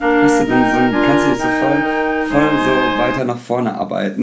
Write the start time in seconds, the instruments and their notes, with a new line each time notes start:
0.00 bassoon A#3, clarinet D4, oboe A#4, flute F5
0.46 bassoon D#4, clarinet D#4, flute G5
0.90 bassoon D4, clarinet F4, flute G#5
1.37 bassoon D#4, clarinet D#4, flute G5
1.80 bassoon D#3
2.27 bassoon G#3, oboe C5, flute G#5